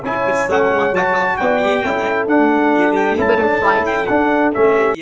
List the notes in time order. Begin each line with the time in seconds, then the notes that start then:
0.00 C#4 E4 C#5 G#5
0.48 A3 C#4 F#5
0.71 G#3
0.91 F#3 F#4 A5
1.37 B3 D5 G5
1.62 G4
1.84 C#4 E4 A4
2.27 D4 F#5
2.95 G5
3.17 C#4 E4 A5
3.40 D4
3.61 E4
3.86 G5
4.06 D4 F#5
4.53 A3 C#4 E5
4.75 G4